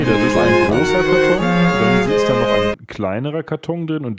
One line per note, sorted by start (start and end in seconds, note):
0.00 0.70 G#3
0.00 0.34 D#4
0.00 0.71 C5
0.00 0.71 G#5
0.34 0.68 F4
0.70 1.39 D#3
0.70 1.37 F#4
0.70 1.04 A#4
0.70 1.39 F#5
1.04 1.37 C5
1.37 1.73 F3
1.37 2.73 G#4
1.37 2.05 C#5
1.37 2.07 F5
1.73 2.05 F#3
2.05 2.73 G#3
2.05 2.74 C5
2.05 2.74 D#5